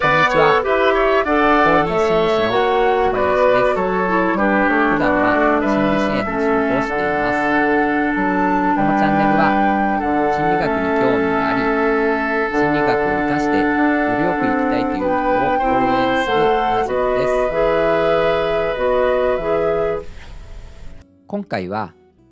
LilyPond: <<
  \new Staff \with { instrumentName = "flute" } { \time 4/4 \tempo 4 = 96 fis''4 e''4 fis''4 e''4 | fis''4 d''4 cis''4 b'8 cis''8 | d''4 e''2 fis''4~ | fis''4 a''4 g''2 |
fis''4 e''2. | fis''1 | g''2 fis''4 dis''4 | e''2 dis''4 e''4 | }
  \new Staff \with { instrumentName = "oboe" } { \time 4/4 d''8 cis''8 b'8 cis''8 d''4 cis''4~ | cis''4 b'4 a'4 g'4 | fis'4 b'4 a'2~ | a'2 b'2 |
a'1~ | a'1 | b'4 c''2 b'4~ | b'1 | }
  \new Staff \with { instrumentName = "clarinet" } { \time 4/4 b'8 a'8 g'4 a'2 | fis'2~ fis'8 e'8 d'4~ | d'2 cis'4 d'4~ | d'1~ |
d'4 cis'2. | d'1~ | d'4 e'4 a'4 fis'4 | gis'2 fis'4 gis'4 | }
  \new Staff \with { instrumentName = "bassoon" } { \time 4/4 b4 e'4 d'4 a4 | ais4 b4 fis4 g8 a8 | b8 a8 g4 a4 d4~ | d4 fis4 g2 |
d4 a2. | d2 d'4 c'4 | b4 c'4 a4 b4 | e2 b4 e4 | }
>>